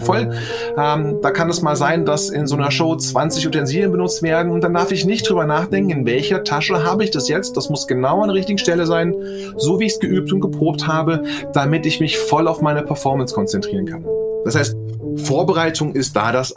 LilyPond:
\new Staff \with { instrumentName = "tuba" } { \time 4/4 \tempo 4 = 124 ais,4 ais4 gis8 g8 f4 | g4 c4.~ c16 c'8 ais8 a16~ | a8. ais8 a8 g4 a4 d16~ | d8. gis4 a4 b4 cis'16~ |
cis'8. d'8 cis'8 b8 a8 g4 a16~ | a8. d2~ d16 d'8 cis'8 | b4 a4 d'8 cis'8 b8 a8 | gis8 e8 a4 a,4 d4 | }